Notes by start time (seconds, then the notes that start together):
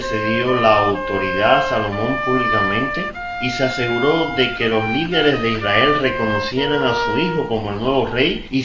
0.00 C5
0.46 D5
0.93 C5
1.91 D5
3.14 F5
4.60 D#5
4.70 G5
5.11 F5
5.32 D#5
5.60 D5
6.03 C5
6.56 A#4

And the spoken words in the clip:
cedió la autoridad a Salomón públicamente y se aseguró de que los líderes de Israel reconocieran a su hijo como el nuevo rey y